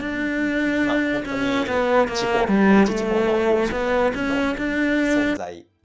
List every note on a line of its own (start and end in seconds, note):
0.00 1.23 D4
1.25 1.66 C#4
1.67 2.08 B3
2.08 2.48 A#3
2.48 2.87 G3
2.87 3.69 A3
3.71 4.12 B3
4.14 4.55 C#4
4.57 5.37 D4